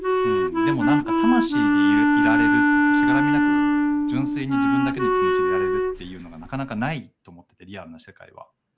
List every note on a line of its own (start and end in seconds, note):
0.00 0.49 F#4
0.51 0.76 E4
0.77 1.01 D4
1.04 1.48 E4
1.48 4.43 D4
4.46 4.95 C#4
4.95 5.94 F#4